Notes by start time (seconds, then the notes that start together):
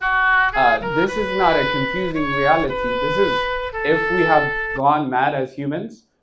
0.00 F#4
0.52 G#4
0.81 A#4
1.07 B4
2.14 C#5
2.68 B4
3.72 A4